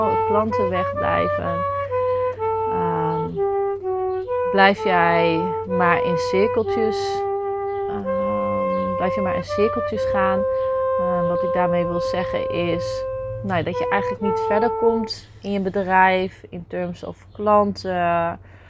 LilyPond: \new Staff \with { instrumentName = "saxophone" } { \time 4/4 \tempo 4 = 127 a'4 b'8 cis''8 d''4 cis''4 | b'4 a'2 g'4 | fis'4 b'4 a'2 | b'2 g'2~ |
g'4 c''2. | d''4 c''2.~ | c''1~ | c''4 b'4 a'2 | }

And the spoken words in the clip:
klanten wegblijven. Um, blijf jij maar in cirkeltjes Um, blijf je maar in cirkeltjes gaan. Um, wat ik daarmee wil zeggen is nou, dat je eigenlijk niet verder komt in je bedrijf in terms of klanten.